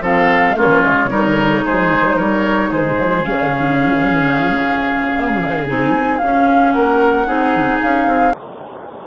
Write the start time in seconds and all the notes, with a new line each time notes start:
0.00 F3 C4 A4 F5
0.56 A#3 C#4 F4 C#5
0.83 G#3
1.09 G3 D#4 A#4
1.64 G#3 G#4 C5
2.16 G3 A#4 C#5
2.70 G#3 G#4 C5
3.23 C#3 C#4 F5
5.66 C4 D#4 G#5
6.18 C#4 F5
6.71 A#3 A#4 F#5
7.26 C4 D#4 G#4
7.81 C#4 F5
8.06 C4